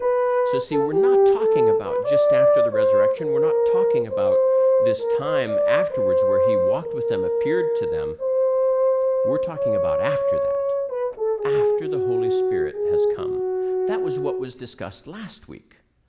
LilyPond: \new Staff \with { instrumentName = "horn" } { \time 4/4 \tempo 4 = 132 b'4. a'8 g'4 a'4 | b'8 d''4. c''4 ais'4~ | ais'4 c''2 ais'8 c''8 | d''4 c''2 ais'4~ |
ais'2 c''2~ | c''4 cis''2. | b'8 a'8 gis'4 fis'2 | gis'4 fis'2. | }